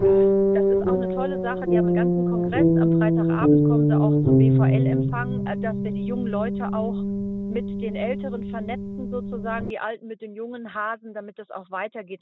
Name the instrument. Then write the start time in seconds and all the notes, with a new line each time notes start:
tuba
0.00 G3
0.83 F#3
1.66 F3
2.55 E3
3.40 D3
4.25 C3
5.07 G3